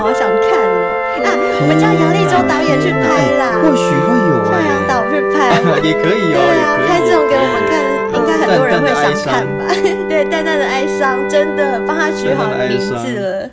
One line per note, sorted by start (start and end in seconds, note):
0.00 1.15 A3
0.00 1.17 C5
0.00 2.33 F5
0.06 1.21 A4
1.15 2.31 B3
1.15 2.90 G4
1.15 2.90 D5
2.33 3.48 C4
2.33 3.49 E5
2.90 3.19 A4
2.90 4.64 C5
3.21 3.50 G4
3.48 4.63 F3
3.48 4.64 A4
3.48 5.80 D5
4.64 5.79 G3
4.64 5.80 G4
4.64 6.92 B4
5.79 6.94 G#3
5.79 8.08 E4
5.79 6.37 E5
6.37 6.93 D5
6.92 7.51 A3
6.92 9.23 A4
6.92 8.09 C5
7.53 8.11 G3
8.08 9.26 F#3
8.08 12.99 D4
8.08 9.26 D5
9.24 12.99 G3
9.24 12.99 G4
9.24 12.99 B4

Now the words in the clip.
好想看哦！啊，我们叫杨立洲导演去拍啦，或许会有哎，杨导去拍也可以哦，对啊。拍这种给我们看，应该很多人会想看吧？对，淡淡的哀伤，真的帮他取好名字了。